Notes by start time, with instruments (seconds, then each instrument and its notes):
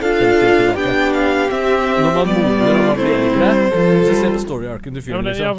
0.00 cello D4, viola F4, violin A4 F5
0.73 cello B3, viola D4, violin G4 G5
1.13 violin F5
1.48 viola C4, cello C4, violin E5
2.24 cello G3, viola B3, violin D5
2.58 violin F4
2.94 cello A3, viola C4, violin E4 C5
3.35 cello G3
3.69 cello F3, viola F4, violin A4
4.06 cello G3